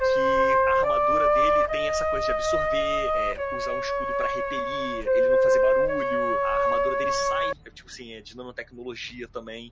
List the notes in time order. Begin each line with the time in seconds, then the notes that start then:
0.00 C5
0.83 D5
1.67 D#5
3.36 C#5
5.05 C5
5.87 C#5